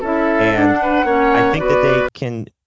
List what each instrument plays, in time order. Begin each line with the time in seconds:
0.00 bassoon C#4, clarinet E4, oboe A4, flute E5
0.53 bassoon D4, clarinet D4, flute F#5
0.81 oboe B4
1.03 bassoon A#3, clarinet C#4, oboe C#5
1.55 bassoon B3, clarinet F#4, oboe B4, flute D5